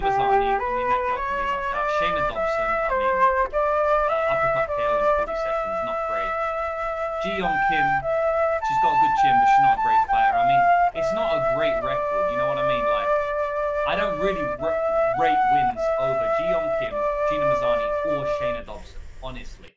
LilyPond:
\new Staff \with { instrumentName = "flute" } { \time 4/4 \tempo 4 = 103 g'4 b'4 cis''4 d''4 | e''4 c''4 d''4 e''4 | d''4 e''2.~ | e''8. g''4 e''4 a''4 g''16~ |
g''8. a''8 g''8 f''4 e''4~ e''16~ | e''16 d''2.~ d''8.~ | d''4 e''4 fis''4 e''4~ | e''4 d''2. | }